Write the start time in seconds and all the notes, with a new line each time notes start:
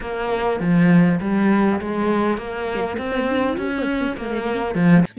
0.01 A#3
0.60 F3
1.20 G3
1.80 G#3
2.37 A#3
2.97 C4
3.57 C#4
4.17 A#3
4.74 F3